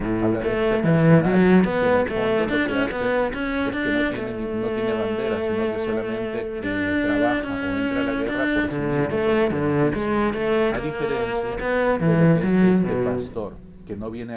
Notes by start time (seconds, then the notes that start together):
0.00 A2
0.43 A3
0.83 E3
1.24 F#3
1.64 B3
2.08 A3
2.48 D4
2.69 C#4
2.91 B3
3.33 C#4
3.72 D4
4.15 A3
6.62 D4
7.43 C#4
8.28 D4
8.70 D3
9.10 A3
9.51 D3
9.94 G#3
10.33 A3
10.75 A#3
11.60 B3
11.99 E3
12.43 F#3
12.84 B2